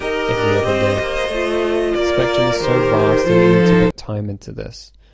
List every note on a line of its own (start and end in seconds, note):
0.00 0.31 D#4
0.00 1.31 G4
0.00 0.65 A#4
0.00 1.95 D#5
0.36 0.63 D4
0.63 0.96 C4
0.63 1.95 C5
0.99 1.28 A#3
1.28 1.93 A3
1.28 2.61 F4
1.95 2.60 A#3
1.95 3.27 A#4
1.95 2.60 D5
2.60 3.25 D#3
2.60 3.25 G4
2.60 3.90 C5
3.25 3.90 F3
3.25 3.58 F4
3.25 3.90 A4
3.62 3.90 D#4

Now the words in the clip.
every other day. The spectrum is so vast that we need to put time into this.